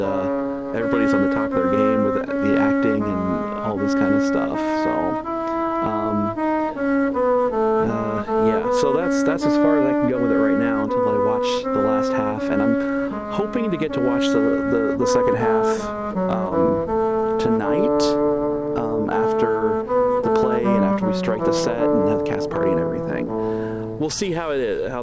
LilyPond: \new Staff \with { instrumentName = "bassoon" } { \time 4/4 \tempo 4 = 80 cis4 cis'4 c'4 cis'4 | gis4 cis'4 dis'4 e'4~ | e'8 dis'8 cis'8 b8 a8 gis8 a8 b8 | cis'8 d'4 cis'4 b4 c'8~ |
c'8 cis'4 gis4 cis'4. | b8 a8 gis8 fis8 e8 a4 d8~ | d4. a4 b8 a8 g8 | fis8 e8 d4 e4 a,4 | }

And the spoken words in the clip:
uh, everybody's on the top of their game with the acting and all this kind of stuff. So. Um, uh, yeah, so that's that's as far as I can go with it right now until I watch the last half, and I'm hoping to get to watch the the, the second half um, tonight um, after the play and after we strike the set and have the cast party and everything. We'll see how it is, how